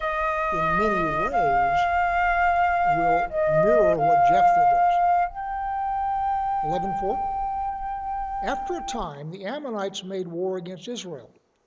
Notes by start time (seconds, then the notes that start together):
0.00 D#5
1.31 F5
3.29 D#5
3.96 F5
5.28 G5